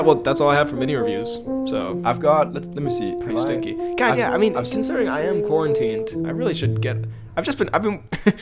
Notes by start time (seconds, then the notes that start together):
0.00 F4
0.26 E4
0.49 D4
0.75 C4
0.97 A#3
1.46 C4
1.87 F3
2.84 F4
3.30 E4
3.76 F4
4.25 B3
4.71 C4
5.19 G#3
5.64 A3
6.11 E3
6.61 A2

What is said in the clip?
Well, that's all I have for mini reviews. So I've got. Let, let me see. pretty Have I- stinky. God, I've- yeah. I mean, I've- considering I am quarantined, I really should get. I've just been. I've been.